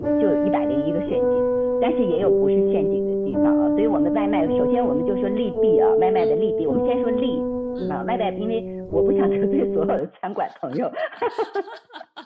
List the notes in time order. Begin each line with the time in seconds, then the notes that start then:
0.02 D4
1.09 B3
2.21 G3
3.33 D4
4.45 B3
5.55 A3
6.68 B3
7.78 F#3
8.91 G3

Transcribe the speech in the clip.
就有一百零一个陷阱，但是也有不是陷阱的地方啊。所以我们外卖，首先我们就说利弊啊，外卖的利弊，我们先说利。嗯啊，外卖，因为我不想得罪所有的餐馆朋友。